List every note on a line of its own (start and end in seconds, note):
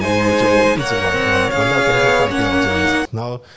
0.00 0.76 G#3
0.00 0.76 D#4
0.00 0.76 C5
0.00 0.76 G#5
0.76 1.12 A#3
0.76 1.53 A#4
0.76 3.04 C#5
0.76 1.50 F#5
1.12 1.50 C4
1.50 1.89 C#4
1.50 2.29 G#4
1.50 2.26 F5
1.91 2.29 B3
2.29 3.05 A#3
2.29 2.67 C#4
2.29 3.05 F#5
2.69 3.05 D#4